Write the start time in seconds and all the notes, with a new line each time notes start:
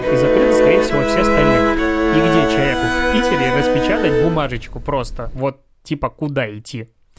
0.00 A3 D#4 F#4 B4
0.89 G#3 E4 B4 E5
1.77 A3 C#5 F#5
2.63 B3 B4
3.52 D#4
3.95 A4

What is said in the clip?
И закрыты, скорее всего, все остальные. И где человеку в Питере распечатать бумажечку просто, вот типа куда идти.